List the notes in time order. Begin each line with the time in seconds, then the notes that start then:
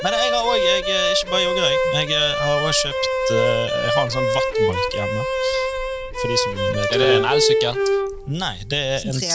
0.00 D5
0.45 C5
0.82 D5
1.26 C5
2.06 D5
2.89 C5
3.67 D5
4.11 C5
4.52 A4
4.72 B4
4.89 C5
6.13 B4
6.56 C5
6.74 D5
6.92 G4
7.29 A4
7.73 G4